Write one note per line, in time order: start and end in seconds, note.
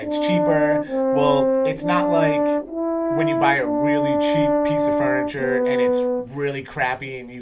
0.00 0.86 D4
0.86 1.75 C4
1.76 2.65 D4
2.67 3.56 E4
3.57 5.36 D4
5.39 6.28 B3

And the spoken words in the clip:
it's cheaper." Well, it's not like when you buy a really cheap piece of furniture and it's really crappy and you